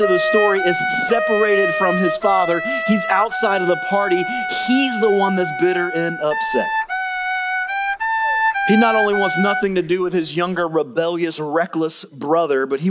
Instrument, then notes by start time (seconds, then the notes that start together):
trumpet
0.00 D#5
0.56 F#5
1.09 D#5
2.21 E5
3.30 F#5
6.30 A5
6.88 F#5
7.67 G5
7.99 A5
8.54 G5
9.11 F#5